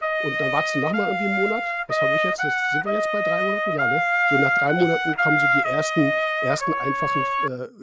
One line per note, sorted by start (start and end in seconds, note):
0.01 0.93 D#5
0.93 1.87 F5
1.88 2.35 D#5
2.37 2.84 F#5
2.85 3.78 D#5
3.78 4.67 F5
4.67 5.14 F#5
5.17 5.64 F5
5.64 6.58 D#5
6.59 7.48 C#5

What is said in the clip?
Und dann wartest du nochmal irgendwie einen Monat. Was habe ich jetzt? Das, sind wir jetzt bei drei Monaten? Ja, ne? So nach drei ja. Monaten kommen so die ersten, ersten einfachen äh,